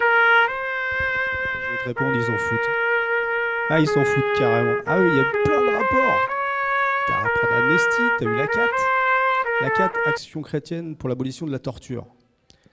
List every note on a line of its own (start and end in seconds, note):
0.00 0.47 A#4
0.47 1.92 C5
1.96 3.86 A#4
3.86 4.82 G#4
4.86 5.33 A#4
5.33 5.79 G#4
5.79 6.27 C5
6.27 7.24 C#5
7.24 8.21 A#4
8.24 8.48 G#4
8.48 8.71 A#4
8.71 9.44 C5
9.44 9.65 A#4
9.65 9.90 A4
9.93 10.17 A#4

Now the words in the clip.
Je vais te répondre, ils s'en foutent. Ah, ils s'en foutent carrément. Ah oui, il y a plein de rapports. Tu as un rapport d'Amnesty, tu as eu la CAT. La CAT, Action chrétienne pour l'abolition de la torture